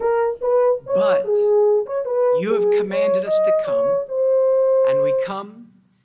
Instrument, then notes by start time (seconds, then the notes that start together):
horn
0.00 A#4
0.41 B4
0.86 C#5
1.24 G#4
1.86 C#5
2.05 B4
2.47 G#4
2.89 C#5
3.24 D#5
3.64 C#5
4.08 C5